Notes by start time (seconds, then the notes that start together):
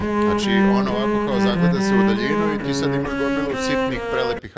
0.00 G#3
0.42 G3
0.89 G#3
1.32 G3
1.54 F3
1.75 G3
2.16 G#3
2.62 C#3
3.06 C#4
3.52 C4
3.92 A#3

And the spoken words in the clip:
Znači, on ovako kao zagleda se u daljinu i ti sad imaš gomilu sitnih prelepih